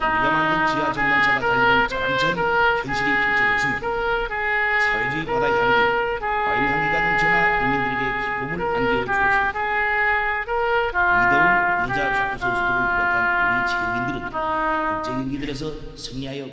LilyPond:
\new Staff \with { instrumentName = "oboe" } { \time 4/4 \tempo 4 = 126 dis'2 gis'4 ais'4 | c''4 ais'4 gis'2 | ais'4 gis'2 ais'4~ | ais'4 gis'2.~ |
gis'2 ais'4 g'4 | gis'2 ais'4 f'4~ | f'4 g'4 f'2~ | f'2 dis'2 | }